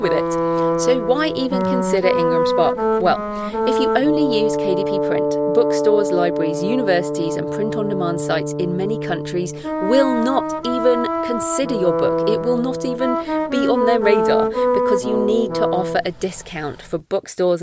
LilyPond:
\new Staff \with { instrumentName = "bassoon" } { \time 4/4 \tempo 4 = 120 e2. fis4 | b4. a8 gis4 a4 | d1~ | d1~ |
d2.~ d16 dis'8.~ | dis'4~ dis'16 e'2 e8.~ | e2 e'8 dis'8 cis'8 b8 | a4 b4 b,4 e4 | }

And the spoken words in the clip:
with it. So why even consider Ingram Spark? Well, if you only use KDP Print, bookstores, libraries, universities, and print on demand sites in many countries countries will not even consider your book. It will not even be on their radar because you need to offer a discount for bookstores